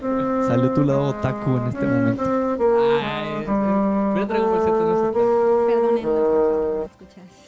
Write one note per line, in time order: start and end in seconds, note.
0.00 0.86 C4
0.88 1.72 G#3
1.72 2.15 C#4
2.17 2.58 C4
2.58 3.00 A#3
3.00 3.42 G#3
3.46 4.27 G3
4.27 5.13 A3
5.13 5.98 A#3
6.02 6.86 D#3